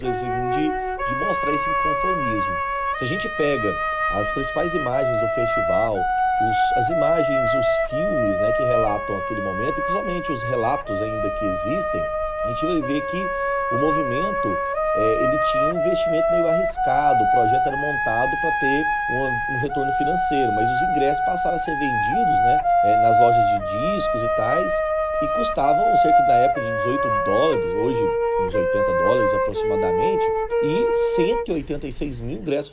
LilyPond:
\new Staff \with { instrumentName = "flute" } { \time 4/4 \tempo 4 = 61 fis'4 cis''2 dis''4~ | dis''4 e''4 fis''4 e''4 | dis''4 cis''2 dis''4~ | dis''4 cis''2 dis''4 |
e''4 fis''4 gis''2 | fis''2 gis''8 fis''8 f''4 | dis''2 f''4 cis''4 | ais'4 c''4 a'4 ais'4 | }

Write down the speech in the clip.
dizer assim, de, de mostrar esse inconformismo. Se a gente pega as principais imagens do festival, os, as imagens, os filmes né, que relatam aquele momento, e principalmente os relatos ainda que existem, a gente vai ver que o movimento é, ele tinha um investimento meio arriscado, o projeto era montado para ter um, retorno financeiro, mas os ingressos passaram a ser vendidos né, é, nas lojas de discos e tais, e custavam cerca na época de 18 dólares, hoje uns 80 dólares aproximadamente, e 186 mil ingressos